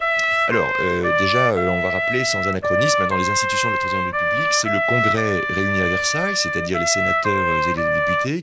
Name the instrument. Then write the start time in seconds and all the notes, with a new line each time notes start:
trumpet
0.00 E5
0.50 C5
1.02 D5
1.55 E5
2.62 D5
3.10 C5
4.12 D5
4.64 E5
5.16 D5
6.73 E5
7.24 C5
7.76 D5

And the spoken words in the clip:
Alors, euh, déjà, on va rappeler sans anachronisme, hein, dans les institutions de la Troisième République, c'est le Congrès réuni à Versailles, c'est-à-dire les sénateurs et les députés,